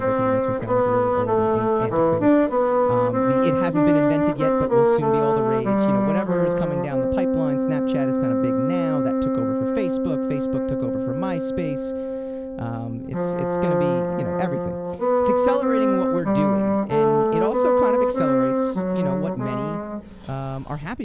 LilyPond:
\new Staff \with { instrumentName = "bassoon" } { \time 4/4 \tempo 4 = 96 c'4 b4 a4 e8 d'8 | b4 c'4 d'4 c'8 ais8 | a4 g4 f4 c'4~ | c'1~ |
c'1~ | c'4 f2. | b4 c'4 g4 a4 | b4 c'4 fis4 gis4 | }